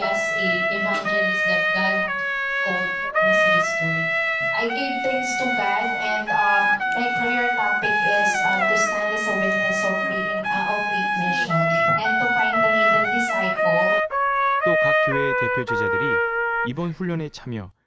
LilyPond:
\new Staff \with { instrumentName = "trumpet" } { \time 4/4 \tempo 4 = 115 e''2 dis''2 | cis''2 dis''4 e''4~ | e''4 fis''2. | gis''4 fis''2 gis''4 |
fis''8 e''8 dis''2. | gis''2 e''4 fis''4 | e''4 fis''8 e''8 dis''4 cis''4 | dis''4 b'4 ais'2 | }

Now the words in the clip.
as a evangelist that God called was restored. I gave thanks to God, and uh, my prayer topic is uh, to stand as a witness of being uh, of a mission and to find the hidden disciple. 또각 교회의 대표 제자들이 이번 훈련에 참여